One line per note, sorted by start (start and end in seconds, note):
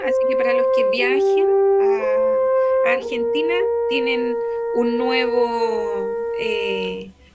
0.00 0.98 C5
0.98 1.99 G4
1.99 3.00 C5
3.02 7.09 A#4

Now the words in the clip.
Así que para los que viajen a, Argentina tienen un nuevo, eh,